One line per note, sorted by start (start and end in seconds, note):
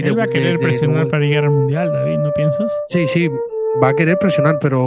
0.00 1.16 A#4
1.16 1.73 A4
1.73 2.89 D5
2.90 3.19 C5
3.19 3.48 A#4
3.49 4.06 A4
4.06 4.62 D5